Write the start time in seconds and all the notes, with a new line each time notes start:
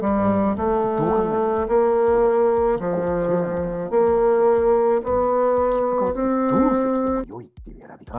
0.00 G3
0.56 A3
1.68 A#3
2.79 F3
3.90 A#3
5.03 B3
6.14 C4